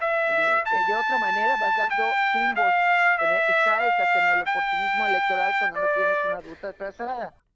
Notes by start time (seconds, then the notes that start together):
0.00 E5
0.65 A5
1.90 G5
2.55 F5
3.18 E5
3.79 F5
4.45 G5
5.75 D5